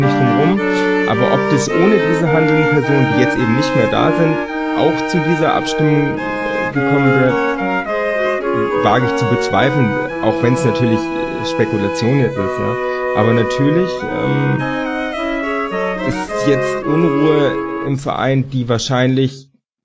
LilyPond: <<
  \new Staff \with { instrumentName = "trumpet" } { \time 4/4 \tempo 4 = 107 g'4 d''2 dis''4 | f''4 g''4 gis''2 | g''2. gis''4 | f''4 fis''8 f''8 dis''4 cis''4 |
fis''2 gis''2~ | gis''2 dis''2~ | dis''4 fis''4 gis''8 fis''8 e''4 | dis''8 e''16 fis''16 dis''4 cis''2 | }
  \new Staff \with { instrumentName = "violin" } { \time 4/4 d'4 a'4 ais'4 a'4 | ais'2 c''4 ais'4~ | ais'2. c''4 | gis'4 cis''8 ais'8 c''4 gis'4 |
cis''4 b'2.~ | b'1~ | b'2 dis''4. cis''8~ | cis''8 c''16 ais'16 c''4 gis'2 | }
  \new Staff \with { instrumentName = "clarinet" } { \time 4/4 ais4 d'4 g'4 f'8 dis'8 | d'4 dis'2 f'4 | dis'1 | cis'2 gis'8 fis'8 f'8 dis'8 |
cis'8 fis'8 dis'4 e'2~ | e'2 fis'2~ | fis'4 dis'2 e'8 gis'8 | a'8 dis'8 gis'8 fis'8 e'2 | }
  \new Staff \with { instrumentName = "bassoon" } { \time 4/4 g4 fis4 g4 c'4 | ais4 dis'8 d'8 c'4 d'4 | dis'2 dis4 gis4 | cis'8 c'8 ais8 fis8 gis4 cis'8 b8 |
ais4 b4 e2~ | e2 b2~ | b2 c'4 cis'4 | fis4 gis4 cis2 | }
>>